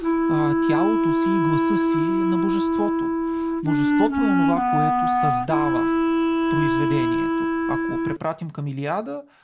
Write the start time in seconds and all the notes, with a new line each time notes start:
0.00 E4
3.64 D4
4.09 C#4
4.55 B3
5.48 E4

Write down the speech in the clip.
а, тялото си и гласа си на божеството. Божеството е онова, което създава произведението. Ако препратим към Илиада,